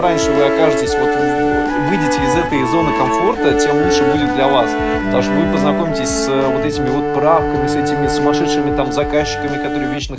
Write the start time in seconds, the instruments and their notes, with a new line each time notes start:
0.00 cello C#4, clarinet E4, viola A4, flute E5
0.84 cello D4, clarinet D4, flute F#5
1.68 cello B3, viola B4, flute G#5
2.49 cello A3, clarinet E4, viola C#5, flute A5
3.33 clarinet D4, cello D4, viola A4, flute F#5
3.77 cello C#4
4.19 cello B3, viola B4
4.59 cello A3
5.01 cello G3, flute E5
5.85 cello A3, clarinet C#4, viola A4
6.69 cello D3, clarinet D4, flute F#5
9.15 cello D4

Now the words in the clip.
раньше вы окажетесь, вот выйдете из этой зоны комфорта, тем лучше будет для вас. Потому что вы познакомитесь с э, вот этими вот правками, с этими сумасшедшими там заказчиками, которые вечно